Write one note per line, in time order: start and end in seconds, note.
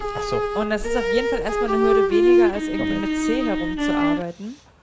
0.00 0.82 G#4
0.84 1.47 A#4
1.47 1.68 G#4
1.68 2.10 G4
2.10 2.52 F4
2.55 3.77 D#4
3.77 4.19 D4